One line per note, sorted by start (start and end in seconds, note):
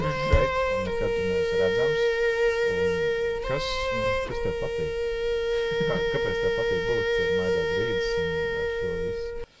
0.00 0.86 C5
0.86 3.43 A#4
3.43 4.29 C5
4.30 9.44 A#4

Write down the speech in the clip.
esi Mhm. šeit, un nekad tu neesi redzams. Un kas, nu, kas tev patīk? Kā, kāpēc tev patīk būt ar maidētu rītas un ar šo visu?